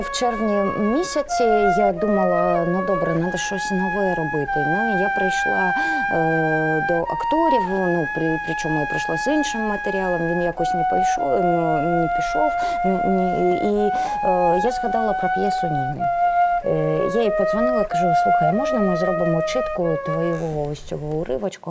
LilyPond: \new Staff \with { instrumentName = "flute" } { \time 4/4 \tempo 4 = 94 cis''2 f''4 dis''4 | cis''4 gis''2 g''4~ | g''2. ais''4 | gis''1~ |
gis''8 fis''4 f''2~ f''8~ | f''4. fis''8 gis''4 fis''4~ | fis''4 f''4 cis''4 dis''4 | f''4 dis''2 cis''4 | }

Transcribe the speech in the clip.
в червні місяці я думала, ну добре, треба щось нове робити. Ну і я прийшла е, до акторів, ну, при, причому я прийшла з іншим матеріалом, він якось не пішов, ну, не пішов. Ні, і е, я згадала про п'єсу Ніни. Е, Я їй подзвонила, кажу: слухай, а можна ми зробимо читку твоєго ось цього уривочку?